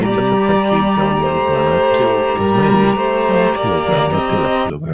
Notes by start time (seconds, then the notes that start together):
0.00 G3 G4 D5 A#5
1.17 A3 C5
2.38 G3 A#4
2.95 A3 C5
3.55 A#3 D5
4.11 C4 D#5